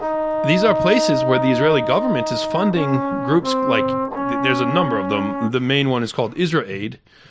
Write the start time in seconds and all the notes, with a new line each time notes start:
0.00 D#4
2.74 C#4
3.41 C4
4.15 C#4